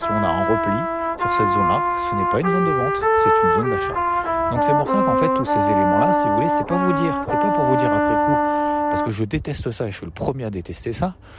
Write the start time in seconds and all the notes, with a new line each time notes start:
0.01 E4
1.19 F4
2.43 G4
3.01 A4
3.62 G4
3.94 F4
4.24 E4
4.55 D4
4.86 C4
5.45 D4
6.67 C#4
7.29 D4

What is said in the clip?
Si on a un repli sur cette zone-là, ce n'est pas une zone de vente, c'est une zone d'achat. Donc c'est pour ça qu'en fait tous ces éléments-là, si vous voulez, c'est pas vous dire, c'est pas pour vous dire après coup, parce que je déteste ça et je suis le premier à détester ça.